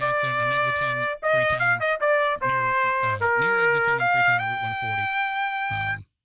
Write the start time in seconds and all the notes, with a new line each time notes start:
0.00 D5
1.22 D#5
1.59 F5
1.80 D#5
2.00 D5
2.41 C5
3.20 A#4
3.99 F5
4.39 G5